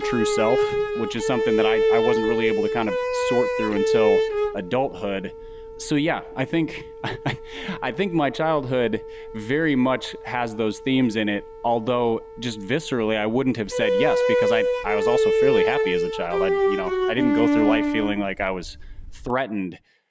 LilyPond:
\new Staff \with { instrumentName = "violin" } { \time 4/4 \tempo 4 = 105 gis'2 a'2~ | a'4 b'4. a'4 gis'8 | a'1~ | a'1~ |
a'1~ | a'1 | b'2 a'2~ | a'8 g'4 fis'8 d'2 | }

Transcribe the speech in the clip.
true self, which is something that I, I wasn't really able to kind of sort through until adulthood so yeah, I think I think my childhood very much has those themes in it. Although just viscerally, I wouldn't have said yes because I I was also fairly happy as a child. I you know I didn't go through life feeling like I was threatened,